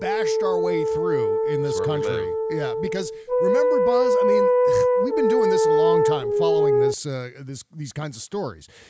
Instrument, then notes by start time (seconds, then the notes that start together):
horn
0.00 A4
3.28 B4
5.09 A4
6.20 G#4